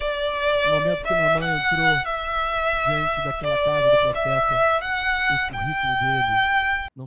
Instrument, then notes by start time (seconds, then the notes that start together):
violin
0.00 D5
1.05 E5
1.41 F#5
2.05 E5
3.43 D5
4.14 E5
4.81 F#5
5.53 G5